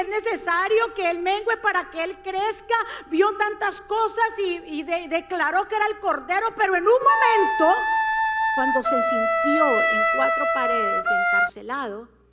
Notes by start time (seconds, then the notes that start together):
0.00 G5
7.07 A5
8.84 E5
11.05 F5